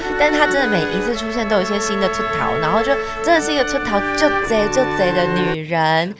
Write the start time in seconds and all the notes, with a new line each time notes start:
0.00 D4 F#4 A4 F#5
0.56 G#4 B4
1.09 A3 A4 C#5 E5
3.31 D4 D5 F#5
3.88 G4 G5
4.45 D3 F#4 A5
4.99 C5